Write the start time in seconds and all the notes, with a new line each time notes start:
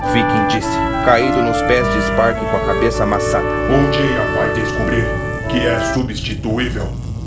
0.00 B3 D4 D5 G5
0.58 C#4 E4 E5 A5
0.92 G5
1.16 D4 F4 F5
1.46 A4 D5
1.77 G3 A#4 E5
2.33 A3 A4 C#5
2.63 G4 D5
2.90 D3 F#4 A4
5.39 C#3 E4 E5
5.70 G4